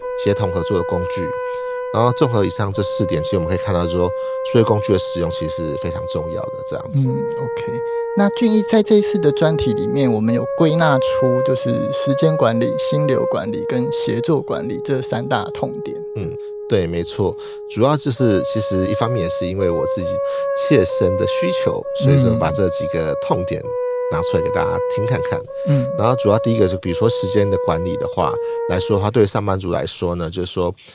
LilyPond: \new Staff \with { instrumentName = "horn" } { \time 4/4 \tempo 4 = 66 b'2. c''4~ | c''2.~ c''8. ais'16~ | ais'4.~ ais'16 gis'4. cis''8 c''16~ | c''8. cis''4 c''4 ais'4 gis'16~ |
gis'1 | cis''4. c''8 cis''4 c''4 | cis''2 b'2 | cis''4. b'4. ais'4 | }